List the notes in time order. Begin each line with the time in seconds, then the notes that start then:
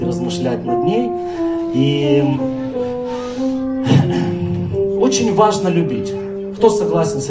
0.00 F3
0.67 F4
1.35 E4
2.02 D4
2.38 C4
2.72 B3
3.36 C4
4.03 F3
4.71 G3
6.58 G#3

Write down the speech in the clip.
и размышлять над ней. И очень важно любить. Кто согласен с